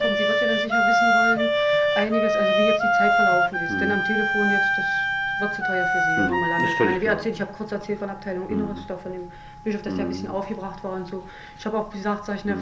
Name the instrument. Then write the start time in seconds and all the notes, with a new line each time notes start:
clarinet
0.00 D5
0.69 F5
1.36 D5
2.10 D#5
2.79 F5
3.52 G5
5.60 F#5
6.30 A#5
6.99 G#5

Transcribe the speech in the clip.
kommt, sie wird ja dann sicher wissen wollen, einiges, also wie jetzt die Zeit verlaufen ist. Mhm. Denn am Telefon jetzt, das wird zu teuer für sie, wenn Mhm. man mal lange. Ich meine, wie erzählt, ich habe kurz erzählt von Abteilung Mhm. Inneres, da von dem Bischof, dass der ein Mhm. bisschen aufgebracht war und so. Ich habe auch gesagt, sag ich, na, Mhm.